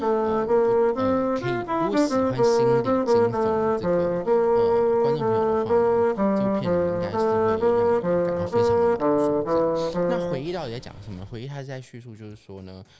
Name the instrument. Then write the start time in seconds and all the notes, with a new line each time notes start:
bassoon
0.00 A3
0.47 A#3
0.94 C4
1.40 F4
1.67 E4
1.92 D4
2.09 C4
2.36 A#3
2.83 C4
3.05 A#3
3.31 A3
3.82 F3
4.24 A#3
5.18 A3
5.67 A#3
6.16 G3
6.63 F3
7.11 A3
7.59 A#3
8.02 F3
8.51 A#3
8.98 D3
9.44 E3
9.93 F3